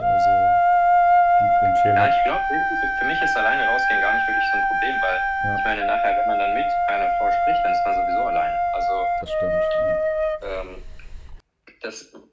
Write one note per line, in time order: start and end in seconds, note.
0.00 2.30 F5
2.30 5.76 G5
5.78 9.25 F5
9.25 10.41 D#5